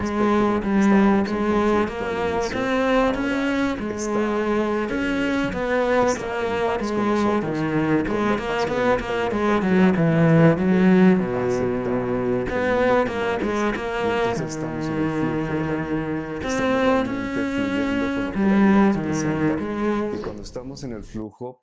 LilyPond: \new Staff \with { instrumentName = "cello" } { \time 4/4 \tempo 4 = 95 gis4 g4 gis4 ais4 | c'4 cis'4 gis4.~ gis16 cis'16~ | cis'8. b4 ais4 gis4 dis16~ | dis8. gis8 ais8 b8 ais8 gis8 fis8 e16~ |
e8. fis4 b,2 b16~ | b8. ais8 gis8 ais4 dis4~ dis16~ | dis2 c'4 cis'4~ | cis'4 g4 dis4 gis4 | }